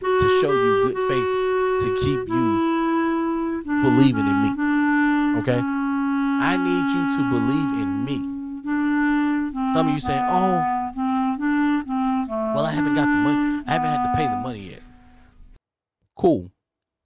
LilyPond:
\new Staff \with { instrumentName = "clarinet" } { \time 4/4 \tempo 4 = 132 fis'4 g'4 fis'2~ | fis'4 e'2. | d'4 cis'4 d'2 | cis'1~ |
cis'2. d'4~ | d'4 c'4 b2 | c'4 d'4 c'4 a4 | d'2 b2 | }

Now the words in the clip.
to show you good faith to keep you believing in me. Okay? I need you to believe in me. Some of you saying, "Oh, well, I haven't got the money. I haven't had to pay the money yet." Cool.